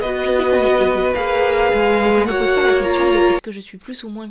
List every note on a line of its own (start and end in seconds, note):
0.00 1.13 B3
0.00 1.14 F#4
0.00 2.28 B4
0.00 1.13 D#5
1.14 1.72 A#3
1.14 2.28 G#4
1.14 2.25 F5
1.73 2.28 G#3
2.25 3.39 A#3
2.25 2.83 F#4
2.25 3.39 C#5
2.25 2.82 F#5
2.83 3.39 F4
2.83 3.39 A#5